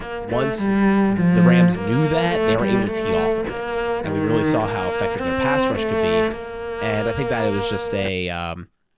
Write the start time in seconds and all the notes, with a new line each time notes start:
0.00 A#3
0.31 A3
0.58 G3
1.17 F3
1.74 A#3
2.29 A3
2.59 G3
2.86 A3
3.49 A#3
4.04 D#3
4.61 A#3
5.18 C4
5.75 A3
6.31 A#3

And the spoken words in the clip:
once the Rams knew that, they were able to tee off on it. And we really saw how effective their pass rush could be. And I think that it was just a um,